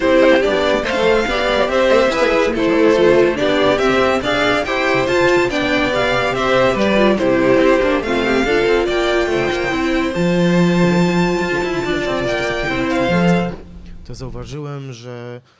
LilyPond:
<<
  \new Staff \with { instrumentName = "violin" } { \time 4/4 \tempo 4 = 142 c''4 d''4 f''2 | e''2 c''2 | d''4 e''4 f''4 g''4 | a''4 g''4 f''4 e''4 |
d''4 c''2 f''4~ | f''4 g''2. | a''1~ | a''4 g''4. f''4. | }
  \new Staff \with { instrumentName = "violin" } { \time 4/4 g'2 c''4 d''4 | c''4 b'4 a'2 | g'2 d''4 c''4~ | c''4 d''2 c''4 |
b'4 g'2 f'8 g'8 | a'4 d''4 c''2~ | c''1 | d''2 c''2 | }
  \new Staff \with { instrumentName = "viola" } { \time 4/4 e'4 d'4 a'4 g'4~ | g'4 gis'4 e'4 f'4 | d'4 c'4 gis'4 g'4 | f'4 d'4 g'2~ |
g'8 f'8 e'4. d'8 c'4 | f'2. e'4 | f'1~ | f'2 e'4 a'4 | }
  \new Staff \with { instrumentName = "cello" } { \time 4/4 c'4 b4 a4 b4 | c'4 e'4 a2 | b4 c'4 d'4 e'4 | f'4 b2 c'4 |
g4 c4 c'8 ais8 a4 | d'8 c'8 ais4 a8 ais8 c'4 | f2. f'8 e'8 | d'8 c'8 ais4 c'4 f4 | }
>>